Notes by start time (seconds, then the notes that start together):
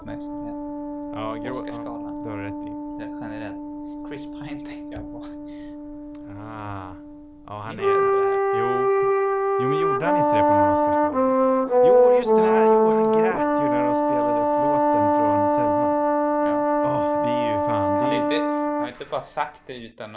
0.00 D4
7.78 G4
10.02 D4
11.11 C4
11.67 B3
12.23 A3
13.35 D4